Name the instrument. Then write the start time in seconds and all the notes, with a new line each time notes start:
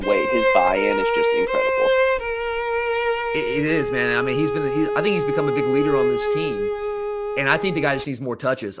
violin
0.02 C5
0.73 A#4
1.46 C5
2.19 A#4
3.67 G#4